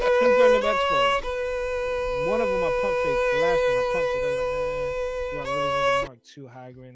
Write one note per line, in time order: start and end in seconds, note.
0.00 0.61 B4
0.61 1.21 C#5
1.23 5.44 B4
5.44 6.05 C#5